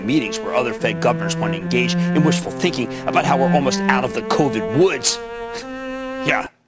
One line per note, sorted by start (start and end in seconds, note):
0.00 0.80 A3
0.80 1.61 E3
1.62 2.41 F3
2.41 3.22 C3
3.23 3.62 F3
3.62 4.02 G3
4.02 4.82 A3
4.82 5.61 A#3
5.61 6.42 C4